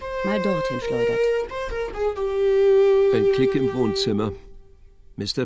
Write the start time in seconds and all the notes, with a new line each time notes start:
0.00 C5
0.81 A#4
1.49 C5
1.70 A#4
1.93 G#4
2.15 G4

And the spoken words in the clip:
mal dorthin schleudert. Ein Klick im Wohnzimmer. Mr.